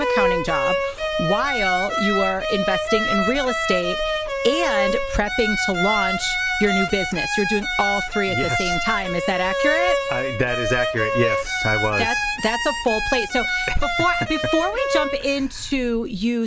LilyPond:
\new Staff \with { instrumentName = "violin" } { \time 4/4 \tempo 4 = 126 b'4 cis''4 dis''4 fis''4 | e''4 dis''4 e''4 fis''16 e''8. | dis''4 cis''2 fis''4 | f''4 fis''4 f''8 fis''8 gis''4 |
fis''4 f''2 cis''4~ | cis''2 dis''4 cis''4 | fis''4 gis''4 ais''4 gis''4 | fis''4 f''4 dis''4 cis''4 | }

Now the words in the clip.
accounting job while you are investing in real estate and prepping to launch your new business. You're doing all three at yes. the same time. Is that accurate? I, that is accurate. Yes, I was. That's that's a full plate. So before before we jump into you